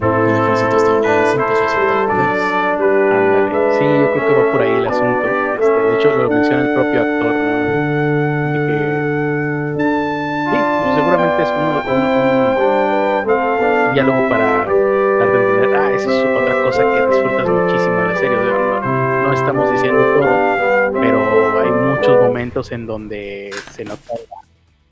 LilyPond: <<
  \new Staff \with { instrumentName = "trumpet" } { \time 4/4 \tempo 4 = 86 a'4. b'8 c''4 d''4 | b'4 e''2 d''4 | e''4 fis''2.~ | fis''2 a''2 |
g''2. f''4 | e''4 d''2 e''4 | f''8 e''8 d''2 c''4 | d''4 f''4 e''4 d''4 | }
  \new Staff \with { instrumentName = "horn" } { \time 4/4 e'2 a'2 | g'4 b'4 a'8 g'8 fis'8 d'8 | a'1~ | a'2. d''4~ |
d''4 c''4. b'8 a'4 | g'8 a'8 b'2 c''4~ | c''2 b'4 g'4~ | g'2~ g'8 a'4 b'8 | }
  \new Staff \with { instrumentName = "trombone" } { \time 4/4 c'4. d'8 e'4 d'4~ | d'2 cis'4 d'8 g'8 | cis'4 d'2.~ | d'2. f'4~ |
f'4 e'4 d'4 c'8 d'8 | e'8 f'8 g'2. | c'4 a'4 g'8 f'8 e'4 | d'8 c'8 d'8 b8 c'4. b8 | }
  \new Staff \with { instrumentName = "tuba" } { \time 4/4 a,4 a4. g8 fis4 | g4 gis4 a4 b4 | a4 d'2 d4~ | d2 d'4. c'8 |
b4 c'4 g4 a8 b8 | c'4 g2 c'8 b8 | a8 g8 f4 g4 c4 | b8 a8 b8 g8 c'8 a8 fis8 gis8 | }
>>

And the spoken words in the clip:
que el ejército estadounidense empezó a aceptar mujeres. Ándale, sí, yo creo que va por ahí el asunto. Este, de hecho, lo menciona el propio actor, ¿no? Que, sí, pues seguramente es uno, un, diálogo para darte a entender, ah, esa es otra cosa que disfrutas muchísimo en la serie. O sea, no, no estamos diciendo todo, pero hay muchos momentos en donde se nota